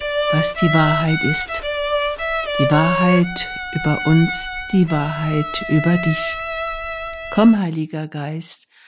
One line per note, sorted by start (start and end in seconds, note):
0.00 0.54 D5
0.55 1.07 E5
1.07 1.47 F#5
1.47 1.61 E5
1.62 2.16 D5
2.18 2.45 E5
2.45 2.71 D5
2.71 3.22 C#5
3.22 4.85 F#5
4.87 7.57 E5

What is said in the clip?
was die Wahrheit ist. Die Wahrheit über uns, die Wahrheit über dich. Komm, Heiliger Geist,